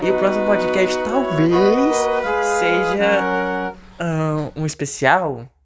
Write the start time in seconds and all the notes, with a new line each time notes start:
0.00 B2 D#4 F#4 B4
1.10 E4 C#5
1.48 B3 F#4 B4 D#5
1.87 A#3
2.22 G#3 G#4 F5
2.98 F#3 C#4 A#4 F#5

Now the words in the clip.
e o próximo podcast talvez seja uh, um especial.